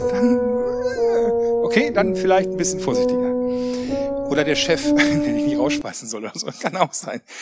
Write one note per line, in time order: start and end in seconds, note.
0.00 0.95 B3
0.95 1.92 A#3
1.96 2.89 F#3
2.89 3.86 B3
3.88 4.82 C#4
4.82 5.78 D4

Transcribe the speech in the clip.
dann, äh, okay, dann vielleicht ein bisschen vorsichtiger. Oder der Chef, der dich nicht rausschmeißen soll oder so, kann auch sein.